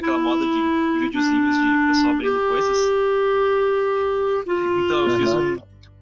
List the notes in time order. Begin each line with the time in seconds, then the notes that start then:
0.00 E4
1.12 D4
2.22 G4
4.45 F4